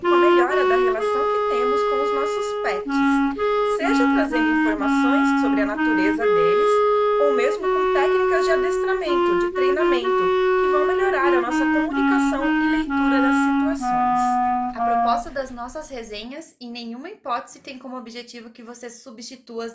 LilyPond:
\new Staff \with { instrumentName = "clarinet" } { \time 4/4 \tempo 4 = 126 f'4 fis'4 gis'2~ | gis'2 cis'4 gis'4 | cis'4 dis'4 cis'2 | dis'4 gis'2. |
fis'2. f'4 | fis'8 f'8 fis'2~ fis'8 f'8 | dis'4 cis'4 dis'4 cis'4~ | cis'4 b2 ais4 | }